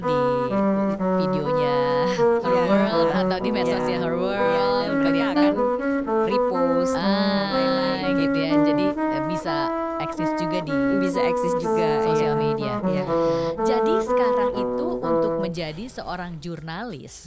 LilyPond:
\new Staff \with { instrumentName = "bassoon" } { \time 4/4 \tempo 4 = 124 b4 g4 fis4 b4~ | b8 ais8 b8 g8 e8 fis8 b,4~ | b,4 b4 cis'4 d'8 b8 | cis'8 a8 b8 c'4 g4 c'8~ |
c'8 cis'4 d'4 dis'4 e'8~ | e'4 dis'4 cis'4 b4 | a2 gis8 fis8 e4 | a4 b4 b,4 e4 | }